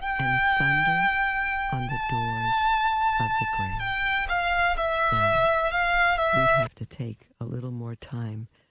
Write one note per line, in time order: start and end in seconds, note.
0.00 1.88 G5
1.88 3.79 A5
3.79 4.26 G5
4.29 4.76 F5
4.77 5.71 E5
5.71 6.17 F5
6.17 6.65 E5